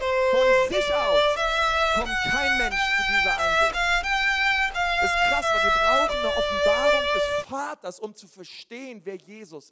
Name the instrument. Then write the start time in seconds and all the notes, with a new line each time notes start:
violin
0.00 C5
0.72 D5
1.36 E5
2.05 F#5
2.71 G5
3.38 E5
3.73 F5
4.03 G5
4.74 F5
5.41 E5
6.08 D5